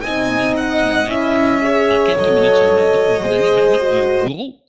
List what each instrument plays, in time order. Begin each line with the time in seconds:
0.00 double bass C4, horn D#4, violin D#5 G#5
0.56 violin F#5
1.07 double bass C#4, horn E4, violin E5
1.62 horn G#4, violin C#5
2.15 double bass F#3, horn A4, violin D#5
3.22 double bass G#3, horn G#4, violin C5
3.79 horn F#4